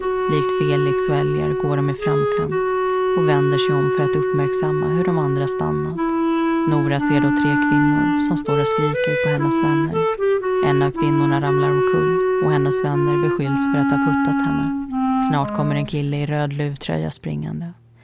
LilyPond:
\new Staff \with { instrumentName = "clarinet" } { \time 4/4 \tempo 4 = 121 fis'1 | gis'4 fis'2.~ | fis'1 | e'2 d'2~ |
d'4 a'4 b'4 e'4 | a'8 g'8 fis'4 e'4 fis'4~ | fis'2 f'4 cis'4~ | cis'2 c'4 gis4 | }